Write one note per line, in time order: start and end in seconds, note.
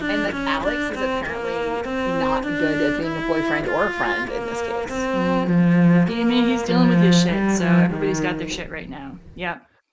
0.00 0.30 D4
0.31 0.61 C#4
0.63 0.93 D4
0.94 1.25 C4
1.25 1.84 A#3
1.84 2.43 C4
2.43 3.02 D4
3.02 3.63 E4
3.66 4.27 F4
4.27 4.88 A#3
4.88 5.47 C4
5.47 6.07 F3
6.07 6.67 A#3
6.67 7.28 F3
7.31 7.61 G3
7.61 7.90 F3
7.90 8.50 D#3